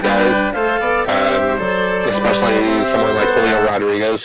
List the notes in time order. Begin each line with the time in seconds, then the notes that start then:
0.00 G3 D4 B4 G5
0.52 A3 A4 C5 F5
0.79 B3 D5
1.05 C4 G4 E5
1.32 C5
1.58 F#3 A4 D5
2.09 G3 G4 B4
2.64 C4 C5 E5
3.15 B3 A4 F#5
3.43 A3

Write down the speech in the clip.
guys, um, especially someone like Julio Rodriguez,